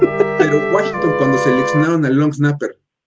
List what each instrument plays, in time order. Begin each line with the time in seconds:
0.00 tuba G3, trombone G4, horn A#4, trumpet E5
0.48 horn A4
0.92 tuba G#3, trombone F4, horn B4, trumpet D5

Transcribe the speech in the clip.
Pero Washington, cuando seleccionaron al long snapper